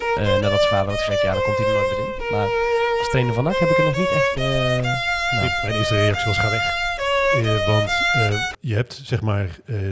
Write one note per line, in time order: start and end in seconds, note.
0.00 0.21 A#4
0.24 0.42 C5
0.42 0.86 D5
0.89 1.10 D#5
1.10 1.32 D5
1.32 2.19 C5
2.19 3.49 A#4
3.49 3.93 C5
3.93 4.37 C#5
4.37 4.81 D#5
4.83 5.68 F5
5.68 6.12 D#5
6.13 6.98 F5
6.98 7.42 C#5
7.44 7.87 D#5
7.87 8.30 F5
8.31 8.53 F#5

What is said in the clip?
eh, nadat zijn vader had gezegd, ja, dan komt hij er nooit meer in. Maar als trainer van NAC heb ik het nog niet echt... eh, nou, Nee, Mijn eerste reactie was ga weg. Eh, want eh, je hebt zeg maar, eh,